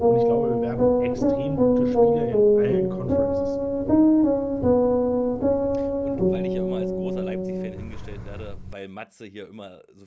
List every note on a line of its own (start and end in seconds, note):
0.00 0.77 A#3
0.78 1.16 B3
1.20 1.57 C#4
1.57 1.94 B3
1.94 2.31 A#3
2.31 2.69 G#3
2.69 3.08 F#3
3.09 3.86 C#4
3.88 4.23 D#4
4.23 4.62 C#4
4.62 5.39 B3
5.41 6.18 C#4
6.19 7.73 F#3